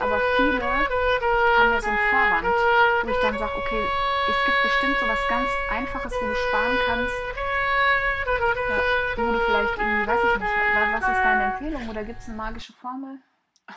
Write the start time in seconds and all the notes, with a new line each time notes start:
0.00 B4
0.60 C#5
0.89 B4
1.20 A#4
1.82 G#4
2.43 A#4
3.06 B4
3.31 C#5
6.11 B4
7.36 C#5
8.26 B4
8.39 A#4
8.55 B4
9.17 A#4
9.77 G#4
10.07 A#4
10.40 G#4
11.00 F#4